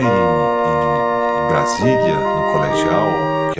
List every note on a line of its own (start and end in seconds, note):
0.00 1.78 A#3
0.00 1.78 F4
0.00 1.78 D5
0.00 3.53 A#5
1.79 2.67 G3
1.79 2.24 D#4
1.79 3.11 D#5
2.24 2.68 F4
2.69 3.54 D#3
2.69 3.54 G4
3.13 3.54 C#5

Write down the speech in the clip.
em, em, em, Brasília, no colegial, que